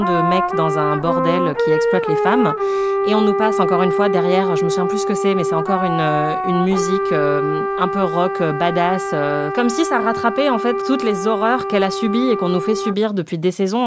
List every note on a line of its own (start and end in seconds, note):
0.00 0.50 F4
0.50 1.02 G4
1.03 1.54 C4
1.55 2.05 A#4
2.05 2.56 G#4
2.56 5.66 G4
5.66 6.69 F#4
6.73 12.94 G4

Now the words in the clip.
de mecs dans un bordel qui exploite les femmes. Et on nous passe encore une fois derrière, je me souviens plus ce que c'est, mais c'est encore une, euh, une musique euh, un peu rock, euh, badass, euh, comme si ça rattrapait en fait toutes les horreurs qu'elle a subies et qu'on nous fait subir depuis des saisons.